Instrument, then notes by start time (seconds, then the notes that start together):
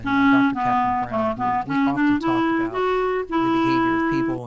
clarinet
0.04 C#4
0.54 B3
1.09 A3
1.36 B3
1.66 C#4
1.93 D4
2.19 E4
2.70 F#4
3.29 E4